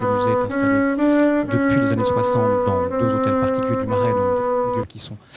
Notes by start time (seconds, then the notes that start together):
0.00 B3
0.48 C#4
0.97 D4
1.47 C#4
1.96 B3
2.89 C4
3.87 B3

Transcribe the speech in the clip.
le musée est installé depuis les années 60 dans deux hôtels particuliers du Marais, donc des lieux qui sont